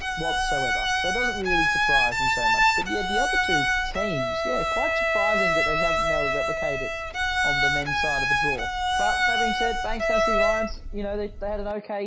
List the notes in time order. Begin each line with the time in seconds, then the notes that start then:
0.00 F#5
1.44 G#5
2.11 A5
2.85 F#5
3.94 E5
7.13 F#5
7.86 G#5
8.58 F#5
9.99 E5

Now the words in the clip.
whatsoever. So it doesn't really surprise me so much. But yeah, the other two teams, yeah, quite surprising that they haven't been able to replicate it on the men's side of the draw. But that being said, Banks Bankstown City Lions, you know, they, they had an okay